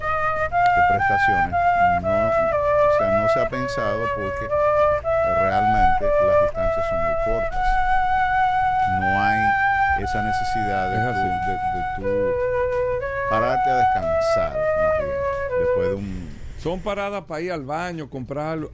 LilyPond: \new Staff \with { instrumentName = "flute" } { \time 4/4 \tempo 4 = 120 dis''4 f''4 g''4 f''4 | e''4 d''4 e''4 cis''4~ | cis''4 d''4 e''4 fis''4 | d''4 e''2 fis''4~ |
fis''2 g''2 | fis''1 | b'2 cis''4 fis''4 | e''4 dis''4 cis''4 b'4 | }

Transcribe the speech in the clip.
de- de prestaciones no, o sea, no se ha pensado porque realmente las distancias son muy cortas. No hay esa necesidad de, tú, de, de tú pararte a descansar más bien después de un Son paradas para ir al baño, comprarlo.